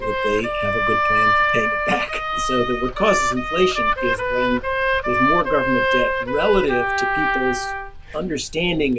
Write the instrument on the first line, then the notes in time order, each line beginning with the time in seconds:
oboe
0.00 C5
0.42 D5
2.07 D#5
2.95 D5
3.35 D#5
3.74 D5
3.96 C5
4.17 B4
4.63 C5
5.03 D5
5.44 C5
6.26 B4
6.68 G4